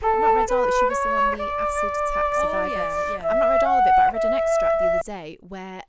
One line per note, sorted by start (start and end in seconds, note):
0.02 0.47 A4
0.48 0.89 B4
0.89 1.35 C#5
1.37 3.19 D5
3.21 3.65 E5
3.65 4.10 F#5
4.12 5.01 E5